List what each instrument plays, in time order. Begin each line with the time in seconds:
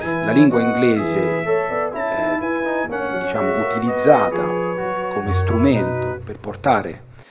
0.00 tuba E3, trombone E4, horn B4, trumpet G#5
0.27 horn C#5
0.49 tuba B3, trombone F#4, horn D#5, trumpet F#5
0.95 tuba E3, trombone G#4, horn B4, trumpet E5
1.45 tuba A3, trombone A4, horn C#5
1.69 tuba B3, horn D5
1.92 tuba C#4, trombone E4, horn E5, trumpet A5
2.16 tuba D#4
2.40 tuba E4, horn B4, trumpet G#5
2.64 trombone D#4
2.89 tuba A#3, trombone C#4, horn C#5, trumpet F#5
3.11 tuba F#3
3.34 tuba G#3, trombone F#4, trumpet E5
3.58 tuba A#3
3.82 tuba B3, horn B4, trumpet D#5
4.30 tuba F3, trombone G#4, trumpet C#5
4.76 tuba F#3, trombone F#4
5.24 tuba F#2, horn A#4
5.50 trombone E4
5.70 tuba B2, trombone D#4, horn F#4, trumpet B4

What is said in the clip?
la lingua inglese eh, diciamo, utilizzata come strumento per portare